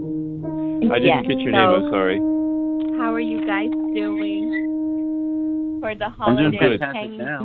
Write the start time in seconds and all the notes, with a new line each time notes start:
0.00 D#3
0.43 D#4
0.85 B3
1.24 C4
1.66 D4
2.07 D#4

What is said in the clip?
I didn't Yes. get your so, name. I'm sorry. How are you guys doing for the I'm doing holidays? Hanging now.